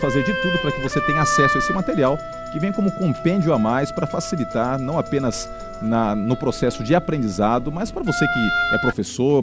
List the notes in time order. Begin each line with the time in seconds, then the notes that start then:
0.00 C5
0.90 D5
1.77 E5
8.06 F5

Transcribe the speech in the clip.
fazer de tudo para que você tenha acesso a esse material que vem como compêndio a mais para facilitar não apenas na, no processo de aprendizado, mas para você que é professor,